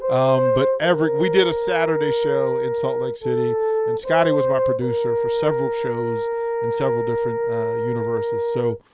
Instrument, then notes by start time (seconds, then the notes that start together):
horn
0.00 C5
0.81 A#4
3.21 A4
4.03 C5
4.80 A#4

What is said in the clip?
Um, but Everett, we did a Saturday show in Salt Lake City, and Scotty was my producer for several shows in several different uh, universes. So